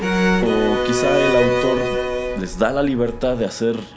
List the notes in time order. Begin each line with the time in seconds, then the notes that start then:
0.00 F#3 F#4 A#4 F#5
0.44 B3 B4 D#5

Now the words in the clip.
o quizá el autor les da la libertad de hacer